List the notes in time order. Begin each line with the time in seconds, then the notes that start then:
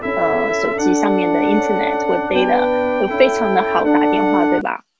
0.00 C#4 E4 A4 E5
0.76 D4 F#5
1.54 C#4
2.30 B3 B4 G5
3.06 C#4 E4 A4
3.82 D4 F#5